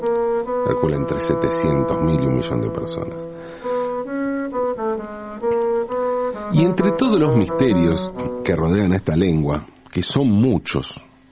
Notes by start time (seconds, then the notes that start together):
0.00 A#3
0.44 B3
0.93 E3
3.61 B3
4.04 C#4
4.51 B3
4.77 A3
4.96 G#3
5.40 A#3
5.87 B3
6.33 G#3
6.54 F#3
6.77 E3
7.01 C#3
7.22 D#3
7.46 E3
7.68 F#3
8.12 B2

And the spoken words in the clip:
Calcula entre 700.000 y un millón de personas. Y entre todos los misterios que rodean a esta lengua, que son muchos,